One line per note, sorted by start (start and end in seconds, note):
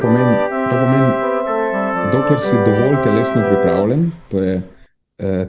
0.00 0.49 B3
0.00 0.50 D4
0.00 1.44 G4
0.00 0.49 D5
0.49 1.19 C4
0.49 2.41 C4
0.49 1.93 E5
1.19 1.43 B3
1.45 1.71 A3
1.45 2.41 A4
1.71 1.93 G3
1.93 2.17 F3
1.93 2.90 D5
2.19 2.42 D3
2.41 2.89 G3
2.41 2.89 B3
2.41 3.86 G4
2.89 3.85 C3
2.89 3.38 C4
2.89 3.86 E5
3.38 3.86 B3